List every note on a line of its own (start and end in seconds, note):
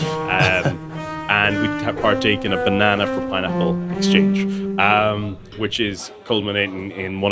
0.00 0.95 D#3
0.95 1.44 D#4
1.48 1.97 D4
1.99 2.47 C4
2.47 2.96 B3
2.98 3.46 C4
3.46 3.93 F3
3.93 4.91 G3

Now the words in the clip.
Um, and we partake in a banana for pineapple exchange, um, which is culminating in one